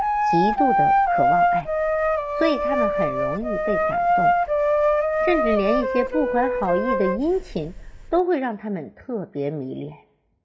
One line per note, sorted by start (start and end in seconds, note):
0.00 0.54 G#5
0.56 1.06 G5
1.06 1.60 F5
1.65 2.16 D#5
2.16 3.38 D5
3.41 3.91 D#5
3.91 4.45 F5
4.47 5.01 D5
5.01 5.55 D#5
5.55 5.81 D5
5.81 6.08 C5
6.10 6.64 B4
6.66 7.20 C5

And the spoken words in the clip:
极度的渴望爱，所以他们很容易被感动，甚至连一些不怀好意的殷勤都会让他们特别迷恋，